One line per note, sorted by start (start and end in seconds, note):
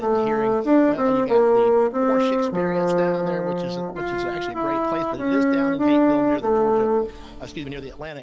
0.00 0.62 A3
0.64 0.95 D4
0.96 1.27 C4
1.28 1.90 A#3
1.92 2.51 C4
2.51 3.92 F3
3.95 4.54 F4
4.54 5.16 E4
5.17 5.77 C#4
5.77 6.40 D4
6.41 7.04 A3